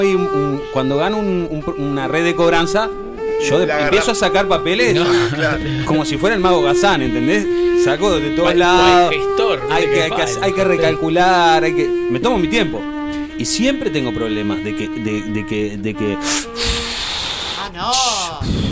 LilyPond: \new Staff \with { instrumentName = "viola" } { \time 4/4 \tempo 4 = 113 g'4 a'2 g'4~ | g'2 a'4 g'4~ | g'4 f'4 dis'2 | f'4 dis'4 f'4 dis'4 |
f'4 g'4 gis'4 g'4~ | g'4 f'2 dis'4 | d'4 dis'2.~ | dis'2 d'4 ais4 | }